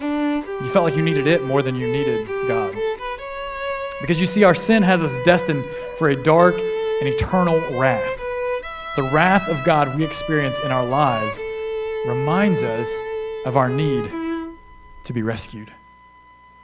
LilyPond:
\new Staff \with { instrumentName = "violin" } { \time 4/4 \tempo 4 = 132 d'4 g'2. | a'4 g'4 a'8 b'8 cis''4~ | cis''4 b'2.~ | b'2 a'2 |
b'4 c''4 b'4 e''4~ | e''2 d''2 | cis''4 a'2.~ | a'2 gis'4 e'4 | }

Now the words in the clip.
you felt like you needed it more than you needed God. Because you see, our sin has us destined for a dark and eternal wrath. The wrath of God we experience in our lives reminds us of our need to be rescued.